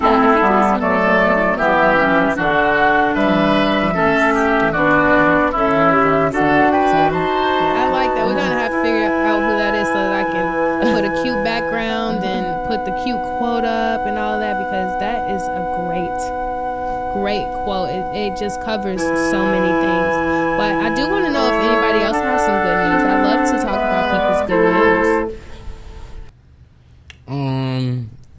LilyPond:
<<
  \new Staff \with { instrumentName = "flute" } { \time 4/4 \tempo 4 = 76 a'4 d''4 e''4 fis''4 | e''2 d''4 e''4 | fis''8 g''8 a''4. gis''4.~ | gis''2. fis''4~ |
fis''1~ | fis''1 | gis''2. e''4 | fis''2 e''8 d''8 c''4 | }
  \new Staff \with { instrumentName = "oboe" } { \time 4/4 e'4 a'4 g'4 fis'4 | b'4 a'8 g'8 fis'4 e'4 | a'8 b'8 c''4 b'2~ | b'1~ |
b'1~ | b'1~ | b'2. cis''4 | a'2 b'4 a'4 | }
  \new Staff \with { instrumentName = "clarinet" } { \time 4/4 c'8 b8 a4 b8 cis'8 d'4~ | d'4 cis'4 d'4 a'8 g'8 | fis'2. e'4~ | e'2. dis'4~ |
dis'1~ | dis'1 | e'1 | d'2 b4 e'4 | }
  \new Staff \with { instrumentName = "bassoon" } { \time 4/4 a8 g8 fis4 e4 d4 | g4 a4 b4 cis'4 | d'4 dis'2 e'4~ | e'4 e2 b4~ |
b1~ | b1 | e2. a4 | d'4 c'4 gis4 a4 | }
>>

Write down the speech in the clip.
that. I think it was one of my friends. I think it was like Nathan Weiser, um, Venus Durham. I think one of them said it. So yeah, I like that. We're gonna have to figure out who that is so that I can put a cute background and put the cute quote up and all that because that is a great, great quote. It, it just covers so many things. But I do want to know if anybody else has some good news. I love to talk about people's good news. Um,